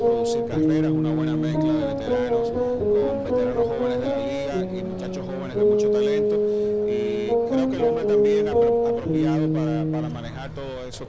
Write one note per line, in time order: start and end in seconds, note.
0.00 0.50 A#3
0.52 1.52 D#3
1.54 1.79 D#4
1.79 2.04 C#4
2.06 2.28 B3
2.28 2.53 A#3
2.53 2.78 B3
2.79 3.01 G#3
3.01 3.26 C#4
3.29 3.54 B3
3.55 3.77 A#3
3.77 4.02 B3
4.03 4.52 C#4
4.52 5.52 F#3
5.54 7.28 G#3
7.28 7.49 A#3
7.49 7.74 C4
7.79 8.01 A#3
8.01 8.51 G#3
8.51 9.01 A#3
9.05 10.05 D#3